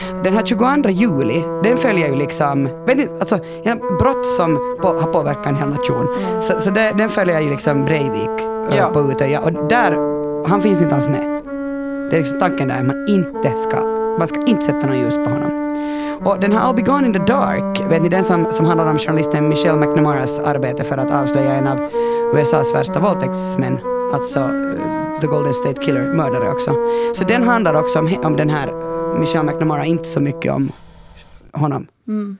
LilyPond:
\new Staff \with { instrumentName = "bassoon" } { \time 4/4 \tempo 4 = 63 fis4 e2. | b4 e8 gis8 b8 a8 gis4 | a2 d4 d'4 | cis'2 a4 d'4~ |
d'4 fis4 g4 a4 | d2 d'4 ais4 | fis4 b8 cis'8 dis'8 b8 cis'8 b8 | ais8 fis8 b8 b,8 e2 | }